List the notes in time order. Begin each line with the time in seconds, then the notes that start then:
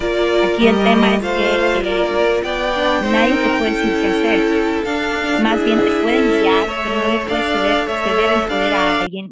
0.00 A#3 F4 A#4 D5
0.59 G3 G4 D#5
1.19 A3 F4 C5 F5
1.81 A#3 A#4 D5
2.42 B3 D5 G5
2.75 D4
3.02 C4 D#4 C5
3.31 A#4
3.61 C#4 E4 A4
4.84 D4 F5
5.43 E4 G#4 E5
6.04 C#4 A4
6.65 A3 A4 C#5
7.28 D4 D5 F5
7.86 A3 C#5 E5
8.48 D4 D5 F5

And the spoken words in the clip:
Aquí el tema es que eh, nadie te puede decir qué hacer. Más bien te pueden guiar, pero no le puedes ceder, ceder el poder a alguien,